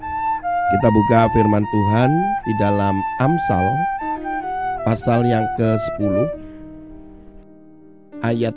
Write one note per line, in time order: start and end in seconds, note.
0.00 0.40 A5
0.42 0.79 F5
0.79 1.17 A#5
1.17 1.57 A5
1.61 2.01 A#5
2.01 2.41 G5
2.42 3.21 A5
3.21 3.97 G5
3.97 4.17 A5
4.23 4.41 G5
4.41 4.77 F#5
4.77 4.97 E5
5.00 5.10 F#5
5.11 5.19 G5
5.19 5.59 F#5
5.60 5.99 E5
5.99 6.39 D5